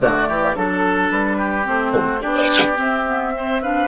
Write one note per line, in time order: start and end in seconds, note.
0.00 0.28 D3
0.00 0.55 A3
0.00 0.27 F#4
0.00 0.55 D5
0.27 0.56 E3
0.27 0.55 G4
0.55 1.11 F#3
0.55 1.64 D4
0.55 1.10 A4
0.55 1.37 A4
1.10 1.66 G3
1.10 1.66 B4
1.37 1.91 G4
1.64 2.23 A3
1.64 2.19 C4
1.64 2.22 C5
1.91 2.19 F#4
2.20 2.78 B3
2.20 2.76 D4
2.20 3.32 G4
2.20 2.77 D5
2.76 3.03 C4
2.76 3.87 C4
2.76 3.63 E5
3.07 3.34 B3
3.34 3.62 C4
3.34 3.61 C5
3.61 3.87 D4
3.61 3.87 B4
3.61 3.87 F5